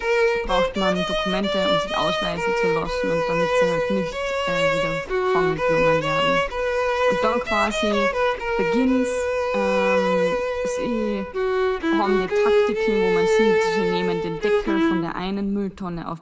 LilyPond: \new Staff \with { instrumentName = "violin" } { \time 4/4 \tempo 4 = 127 ais'4 c''8 d''8 dis''4 d''4 | dis''4 ais'4 b'2~ | b'8. cis''2 fis'4 b'16~ | b'8. cis''4 b'2 e''16~ |
e''16 dis''8 cis''8 b'8 ais'4 b'4~ b'16~ | b'1 | fis'4 e'8 fis'8 gis'4 a'4~ | a'2~ a'8 gis'8 e'4 | }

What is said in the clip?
braucht man Dokumente, um sich ausweisen zu lassen und damit sie halt nicht äh, wieder gefangen genommen werden. Und dann quasi beginnt's, ähm, sie haben die Taktiken, wo man sieht, sie nehmen den Deckel von der einen Mülltonne auf